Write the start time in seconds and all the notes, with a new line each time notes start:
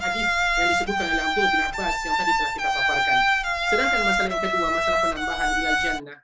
0.00 F5
0.86 G5
1.73 A5
2.58 G5
3.43 F5
4.29 E5
5.15 F#5